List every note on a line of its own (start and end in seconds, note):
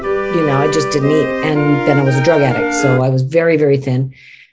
0.00 1.04 G3
0.00 1.50 G4
0.00 1.02 B4
0.00 1.01 D5
1.01 1.53 C4
1.01 1.52 C5
1.01 1.51 D#5
1.51 2.02 D4
1.51 2.01 F4
1.51 2.76 A#4
1.51 2.05 F5
2.01 2.50 D#4
2.01 2.52 D#4
2.01 2.50 G5
2.50 3.01 A#3
2.50 3.00 D4
2.50 3.00 F5
2.76 3.01 G#4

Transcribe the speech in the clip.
you know, I just didn't eat. And then I was a drug addict. So I was very, very thin.